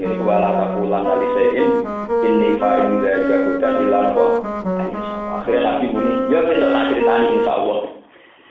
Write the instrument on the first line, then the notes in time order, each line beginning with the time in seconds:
bassoon
0.04 F#3
1.02 B3
1.57 A#3
1.83 G#3
2.07 A#3
2.58 C4
3.10 C#4
3.61 C4
4.14 A#3
4.42 G#3
4.63 F#3
4.92 G#3
5.44 C#3
5.93 C4
6.50 C#4
6.98 A#3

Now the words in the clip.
Ini kebala takulan alisein ini fa'in dari gabutan ilah apa? Ayo sawah. Akhirnya Nabi muni, ya besok tak ceritani insya Allah.